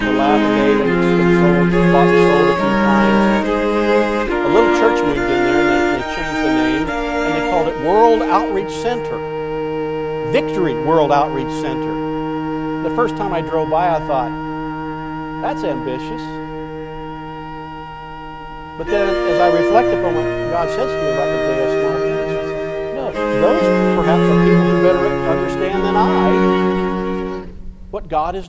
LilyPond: <<
  \new Staff \with { instrumentName = "violin" } { \time 4/4 \tempo 4 = 70 gis'2 cis''2 | c''4 ais'4 f''4 g''4 | f''4 g''2.~ | g''1~ |
g''1~ | g''2 d''4. dis''8~ | dis''2. c''4 | cis''2 ais'2 | }
  \new Staff \with { instrumentName = "violin" } { \time 4/4 dis'4 f'4 gis'4 ais'4 | gis'4 f'4 ais'2~ | ais'1~ | ais'1~ |
ais'1~ | ais'1~ | ais'2. gis'4~ | gis'2 fis'2 | }
  \new Staff \with { instrumentName = "viola" } { \time 4/4 c'2 f'4 dis'4~ | dis'4 d'4 f'4 dis'4 | d'4 dis'2.~ | dis'1~ |
dis'1~ | dis'2 f'2 | g'2. dis'4 | f'2 cis'2 | }
  \new Staff \with { instrumentName = "cello" } { \time 4/4 gis4 f2 g4 | gis4 ais4 d'4 dis'4 | ais4 dis'4 dis2~ | dis1~ |
dis1~ | dis2 ais4 ais,4 | dis2. gis8 fis8 | f4 cis4 fis2 | }
>>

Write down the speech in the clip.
dilapidated. It's been sold, bought and sold a few times. And a little church moved in there and they, and they changed the name and they called it World Outreach Center. Victory World Outreach Center. The first time I drove by, I thought, that's ambitious. But then, as I reflect upon what God says here about the day of small things, I said, no, those perhaps are people who better understand than I what God is